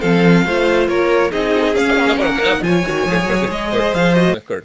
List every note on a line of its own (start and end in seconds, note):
0.00 0.45 F3
0.00 0.45 C4
0.00 0.44 A4
0.00 0.87 F5
0.45 0.87 A3
0.45 1.31 F4
0.45 0.88 C5
0.87 1.31 A#3
0.87 1.30 A#4
0.87 1.31 C#5
1.30 1.75 C4
1.30 1.74 D#4
1.30 2.17 G#4
1.30 1.75 D#5
1.75 2.40 C#4
1.75 2.17 C#4
1.75 2.18 F5
2.17 2.60 A#3
2.17 2.60 A#4
2.17 2.63 F#5
2.42 2.62 D#4
2.61 2.83 F3
2.61 2.83 F4
2.61 3.70 C#5
2.61 3.50 G#5
2.85 3.05 D#3
2.85 3.06 F#4
3.05 3.24 F3
3.05 4.15 G#4
3.24 3.46 F#3
3.49 3.92 G#3
3.49 3.94 D#5
3.70 4.35 C5
3.94 4.35 F3
3.94 4.14 F5
4.14 4.35 F#4
4.14 4.35 D#5